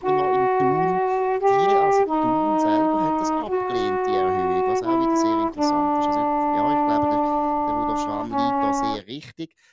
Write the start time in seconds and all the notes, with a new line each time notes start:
0.02 F#4
1.39 G4
2.05 D#4
3.46 F#4
4.81 E4
5.53 D4
8.27 C#4